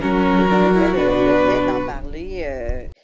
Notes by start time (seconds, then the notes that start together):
0.00 F#3 C#4 F#4 A#4
0.50 D4
0.74 E4
0.94 B2 D4 B4